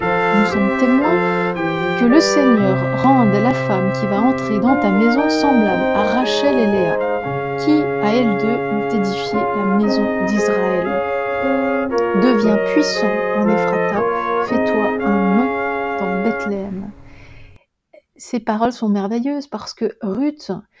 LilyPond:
<<
  \new Staff \with { instrumentName = "trumpet" } { \time 4/4 \tempo 4 = 116 f''4 e''4 f''4 g''4 | d''4 e''2.~ | e''4 f''4 g''2 | gis''4. f''2~ f''8~ |
f''2. dis''4~ | dis''4 f''2 cis''4 | dis''2 f''8 dis''8 cis''4 | dis''4 f''2. | }
  \new Staff \with { instrumentName = "horn" } { \time 4/4 c''1 | b'4 c''2.~ | c''4. ais'4. c''4 | cis''4 c''4 gis'2~ |
gis'1 | c''4 cis''2 f'4 | cis''4 c''2 ais'4 | gis'1 | }
  \new Staff \with { instrumentName = "trombone" } { \time 4/4 a'4 g'4 a'4 g'4~ | g'1~ | g'4 f'4 dis'2~ | dis'2 cis'2~ |
cis'2 f'4 dis'4 | gis'2. ais'4~ | ais'4 gis'4 a'4 f'4 | dis'4 cis'2. | }
  \new Staff \with { instrumentName = "tuba" } { \time 4/4 f4 c'4 f4 e8 f8 | g4 c2. | c'4 d'4 dis'8 d'8 c'8 ais8 | gis8 g8 gis4 cis2~ |
cis2 cis'4 c'4 | gis4 cis'4 c'4 ais8 gis8 | fis2 f4 ais4 | c'4 cis'2. | }
>>